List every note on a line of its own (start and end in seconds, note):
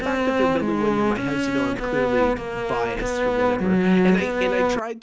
0.00 0.60 C4
0.60 1.16 G#3
1.16 1.76 C#4
1.79 2.37 B3
2.37 2.97 A#3
3.01 3.59 B3
3.59 4.18 F#3
4.18 4.78 B3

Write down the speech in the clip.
fact that they're building one near my house, you know, I'm clearly biased or whatever. And I and I tried